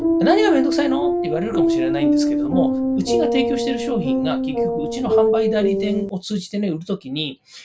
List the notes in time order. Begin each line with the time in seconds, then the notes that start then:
0.00 E4
0.99 F4
1.53 E4
1.98 D4
2.51 C4
3.06 A#3
4.04 C4
4.53 A#3
5.08 A3
5.58 G3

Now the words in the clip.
何がめんどくさいの？って言われるかもしれないんですけれども、うちが提供している商品が結局うちの販売代理店を通じてね、売るときに